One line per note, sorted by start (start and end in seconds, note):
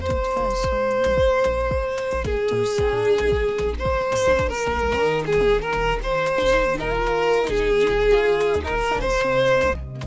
0.00 2.24 C5
2.24 3.74 G#4
3.79 4.48 C5
4.48 5.23 A#4
5.26 5.61 G#4
5.61 5.99 A#4
6.03 6.78 C5
6.79 7.49 A#4
7.49 8.61 G#4
8.64 9.00 A#4
9.00 9.75 C5